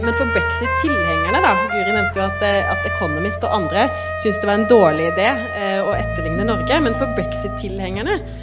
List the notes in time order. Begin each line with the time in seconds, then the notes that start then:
0.02 A#4
0.63 C5
0.86 D5
1.27 C5
1.68 F5
2.15 D5
3.40 D#5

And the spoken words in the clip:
men for brexit-tilhengerne, da Guri nevnte jo at, at, Economist og andre syntes det var en dårlig idé å etterligne Norge. Men for brexit-tilhengerne